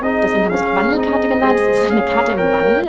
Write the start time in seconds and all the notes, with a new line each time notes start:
0.00 C4 D#4 G#4 D#5
0.49 C#4 F5
0.92 C4 D#4
0.98 D#5
1.41 G#3 G#4 C5
1.89 C#4 C#5 F5
2.35 C4 A#4 G5
2.61 A#3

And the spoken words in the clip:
Deswegen haben wir es auch Wandelkarte genannt. Das ist eine Karte im Wandel.